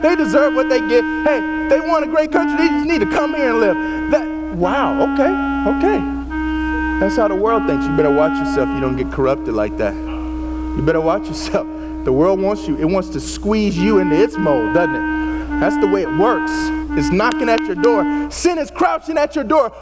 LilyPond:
\new Staff \with { instrumentName = "clarinet" } { \time 4/4 \tempo 4 = 105 dis'1 | d'4 dis'2. | cis'2. dis'4~ | dis'4 cis'2. |
dis'1~ | dis'1 | d'4 dis'2 d'4 | dis'4. d'8 dis'4 d'4 | }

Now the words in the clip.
They deserve what they get. Hey, they want a great country. They just need to come here and live. That, wow, okay, okay. That's how the world thinks. You better watch yourself. You don't get corrupted like that. You better watch yourself. The world wants you, it wants to squeeze you into its mold, doesn't it? That's the way it works. It's knocking at your door. Sin is crouching at your door.